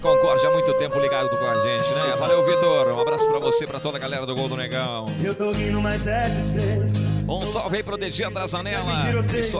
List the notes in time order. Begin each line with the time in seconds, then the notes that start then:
0.03 C5
0.89 C#5
2.25 C5
2.96 A#4
3.18 A4
3.42 A#4
3.64 C5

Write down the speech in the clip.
Concórdia, há muito tempo ligado com a gente, né? Valeu, Vitor. Um abraço pra você, pra toda a galera do Gol do Negão. Eu tô rindo, mas é desespero. Um salve aí pro DJ Andrazanella. Estou